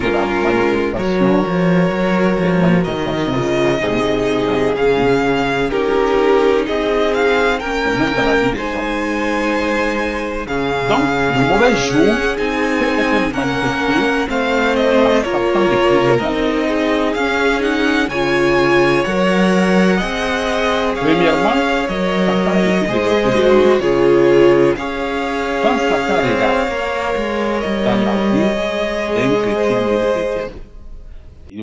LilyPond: <<
  \new Staff \with { instrumentName = "violin" } { \time 4/4 \tempo 4 = 63 ais'4 cis''2 dis''4~ | dis''4 f''4 ais'4 dis''8 f''8 | g''4 gis''2 f''4~ | f''8 fis''8 gis''4 fis''4 f''8 dis''8 |
cis''4 dis''4 f''8 fis''8 gis''4 | fis''2 f''4 dis''4~ | dis''4 cis''4 f''2~ | f''4 dis''2. | }
  \new Staff \with { instrumentName = "violin" } { \time 4/4 f'4 ais'2. | gis'2 g'4 gis'4 | ais'4 c''2 gis'4~ | gis'2 ais'4 c''4 |
ais'4. gis'4. cis''4~ | cis''4 dis''4 cis''2 | c''4 gis'4 cis''2~ | cis''2. c''4 | }
  \new Staff \with { instrumentName = "viola" } { \time 4/4 cis'4 fis'2~ fis'8 f'8 | dis'4 cis'4 dis'2 | cis'4 dis'2 cis'4~ | cis'4 dis'4 cis'4 c'4 |
f'4 dis'4 cis'8 dis'8 f'4 | ais'4 gis'2 ais'4 | gis'8 fis'8 f'4 gis'2 | ais'2 gis'2 | }
  \new Staff \with { instrumentName = "cello" } { \time 4/4 ais8 gis8 fis8 f8 fis8 f8 dis8 cis8 | c4 cis4 cis'4 c'4 | ais4 gis2 cis4 | cis'4 c'4 ais4 a4 |
ais4 c'4 cis'4 cis4 | fis4 c'4 cis'4 fis4 | gis4 cis4 cis'4. c'8 | ais8 gis8 g4 gis2 | }
>>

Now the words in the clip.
de la manifestation des manifestations sataniques dans la vie du chrétien ou même dans la vie des hommes. Donc, le mauvais jour peut être manifesté par Satan de plusieurs manières. Premièrement, Satan, il fait développer des ruses. Quand Satan regarde dans la vie d'un chrétien, d'une chrétienne, il